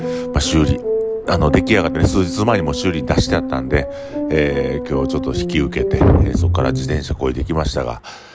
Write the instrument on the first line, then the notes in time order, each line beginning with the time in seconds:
tuba
0.00 B3
0.43 C4
0.62 B3
0.82 A3
1.26 B3
1.44 C4
2.46 B3
3.26 C4
3.70 C#4
4.12 D4
4.49 B3
4.91 C4
5.32 F3
5.75 G3
6.16 G2
6.35 F2
6.58 C3